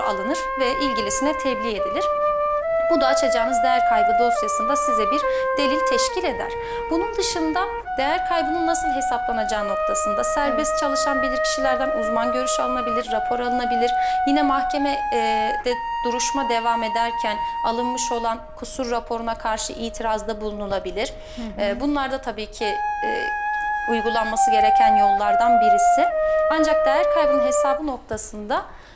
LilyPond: \new Staff \with { instrumentName = "flute" } { \time 4/4 \tempo 4 = 69 c''2 d''4 e''4 | f''4 d''4 c''4 ais'4~ | ais'4 fis''2 dis''4~ | dis''2. fis''4~ |
fis''4 gis''4 ais''2~ | ais''4 dis''2.~ | dis''2 gis''2 | g''4 f''4 dis''4 d''4 | }